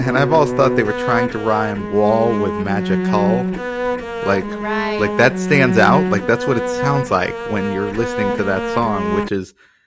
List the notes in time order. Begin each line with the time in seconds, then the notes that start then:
0.02 B2
0.85 B3
1.31 A#3
1.77 G#3
2.65 F#3
3.57 B3
3.99 A#3
4.41 G#3
5.29 F#3
6.19 B3
7.06 A#3
7.95 B3
8.38 A#3
8.83 G#3